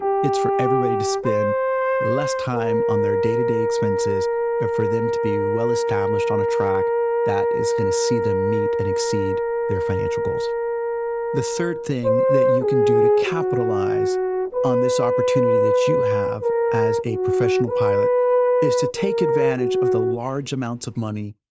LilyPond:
\new Staff \with { instrumentName = "horn" } { \time 4/4 \tempo 4 = 95 g'2 c''2 | ais'1~ | ais'1~ | ais'1~ |
ais'2. c''4 | gis'4 fis'2 b'4~ | b'2 ais'4 fis'4 | b'2 ais'4 fis'4 | }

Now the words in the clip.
It's for everybody to spend less time on their day to day expenses, but for them to be well established on a track that is going to see them meet and exceed their financial goals. The third thing that you can do to capitalize on this opportunity that you have as a professional pilot is to take advantage of the large amounts of money